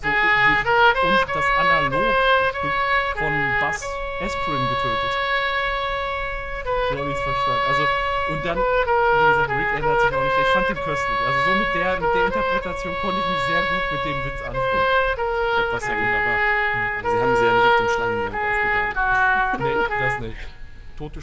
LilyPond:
\new Staff \with { instrumentName = "oboe" } { \time 4/4 \tempo 4 = 95 gis'4 ais'8 c''8 cis''4 c''4 | cis''4 gis'4 cis''2~ | cis''2~ cis''8 b'8 cis''4~ | cis''4. b'8 ais'4 gis'8 ais'8 |
c''4 cis''2 ais'8 c''8 | cis''2. c''4 | ais'4 gis'2 ais'4~ | ais'4 gis'4 fis'4 ais'8 gis'8 | }